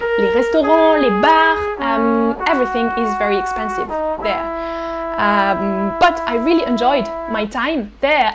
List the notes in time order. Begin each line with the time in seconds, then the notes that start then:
0.00 A#4
0.63 G#4
1.78 C#4
2.39 F#4
3.88 D#4
4.20 E4